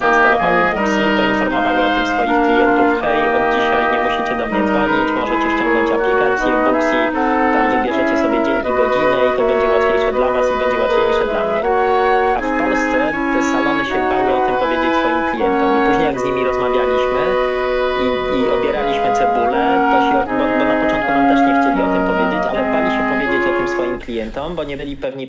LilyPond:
<<
  \new Staff \with { instrumentName = "flute" } { \time 4/4 \tempo 4 = 80 dis''2 f''2 | dis''2~ dis''8 b'4 cis''8~ | cis''8 dis''8 e''8 fis''4 e''4 dis''8~ | dis''8 e''4 dis''4. e''8 fis''8~ |
fis''8 gis''2 fis''4 gis''8~ | gis''8 fis''4 dis''2~ dis''8~ | dis''4 f''4 fis''4 dis''4 | f''4 dis''2 cis''4 | }
  \new Staff \with { instrumentName = "oboe" } { \time 4/4 g'8 gis'8 ais'4 c''4 ais'8 f'8 | g'2 ais'4 gis'4 | fis'4 gis'8 a'4 gis'8 ais'8 b'8~ | b'8 cis''4 b'2 cis''8~ |
cis''8 gis'4 cis''4. b'4~ | b'8 cis''4 b'2~ b'8~ | b'2 ais'4 gis'4~ | gis'4 ais'4 gis'2 | }
  \new Staff \with { instrumentName = "clarinet" } { \time 4/4 ais4 dis'2 d'4 | ais2 dis'4 e'4 | fis'8 dis'2 e'4 fis'8~ | fis'2~ fis'8 gis'4 fis'8~ |
fis'8 dis'4 e'4 fis'4 e'8~ | e'8 cis'4 fis'2~ fis'8~ | fis'4 gis'4 cis'4 dis'4 | cis'4. c'16 ais16 c'4 f'4 | }
  \new Staff \with { instrumentName = "bassoon" } { \time 4/4 dis8 f8 g4 gis4 ais4 | dis2 g8 gis4 ais8~ | ais8 b4 c'4 cis'4 b8~ | b8 ais4 b4 ais8 gis8 ais8~ |
ais8 c'4 cis'4 dis'4 e'8~ | e'8 ais4 b2~ b8~ | b8 ais8 gis4 ais4 c'4 | cis'4 fis4 gis4 cis4 | }
>>